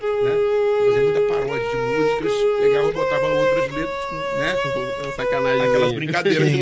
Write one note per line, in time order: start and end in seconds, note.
0.00 1.47 G#4
1.47 2.22 A#4
2.22 2.94 G#4
2.94 3.68 C5
3.70 5.18 C#5
5.18 5.91 B4